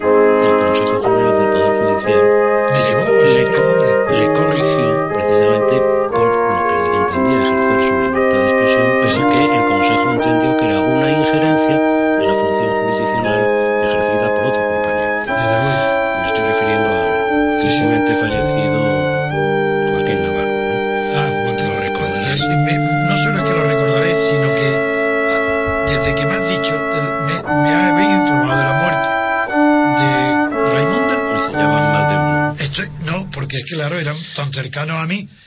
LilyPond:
<<
  \new Staff \with { instrumentName = "trumpet" } { \time 4/4 \tempo 4 = 59 gis'4 dis''2.~ | dis''2 cis''4 c''4 | dis''4 f''4 g''2 | ais''4 gis''2 g''4~ |
g''2 fis''4 g''4~ | g''2 f''4 e''4~ | e''2. fis''4 | g''4 fis''4 e''4 fis''4 | }
  \new Staff \with { instrumentName = "horn" } { \time 4/4 dis'4 ais'4 c''4 ais'8 c''8 | cis''4 c''4 ais'8 gis'8 g'4 | c''4 ais'2.~ | ais'4 c''2 cis''4 |
a'4. ais'8 c''4 ais'4~ | ais'2 a'2~ | a'1~ | a'1 | }
  \new Staff \with { instrumentName = "trombone" } { \time 4/4 c'4 dis'4 gis'4 ais'4 | gis'8 g'8 gis'8 g'8 f'4 e'4 | g'4 f'4 dis'2~ | dis'2. e'4~ |
e'4 d'2.~ | d'2. cis'4~ | cis'2. d'4 | e'4 d'4 cis'4 d'4 | }
  \new Staff \with { instrumentName = "tuba" } { \time 4/4 gis4 g4 gis4 g4 | dis4 gis4 ais4 c'4~ | c'4 d'4 dis'2 | g4 gis2 cis'4~ |
cis'4 d'4 d4 g4~ | g2 d4 a4~ | a2. d'4 | cis'4 d'4 a4 d4 | }
>>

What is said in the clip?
el Consejo General del Poder Judicial, Me llevó al le, Supremo, co- hombre. le corrigió precisamente por lo que él entendía ejercer su libertad de expresión, pero Exacto. que el Consejo entendió que era una injerencia en la función jurisdiccional ejercida por otro compañero. Desde luego. Me estoy refiriendo al tristemente fallecido Joaquín Navarro, ¿no? Ah, Joaquín. Lo recordarás. Eh, me- no solo es que lo recordaré, sino que desde que me has dicho, me, me habéis informado de la muerte de Raimunda, ya van más de uno, ¿no? no, porque es que claro, eran tan cercanos a mí